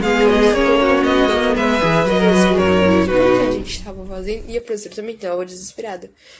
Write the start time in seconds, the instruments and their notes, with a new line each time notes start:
0.00 cello G#3, viola B3, violin G#4 F5
0.29 violin D#5
0.51 cello A#3, viola C#4, violin C#5
0.80 violin F#4
1.03 cello B3, violin D#5
1.29 cello A#3, viola B3
1.55 cello G#3, violin B4 E5
1.80 cello E3, viola G#4
2.05 cello F#3, viola F#4, violin D#5
2.19 violin A#4
2.31 violin B4
2.56 cello F#2, violin A#4 C#5
2.85 viola E4
3.06 cello B2, viola D#4, violin F#4 B4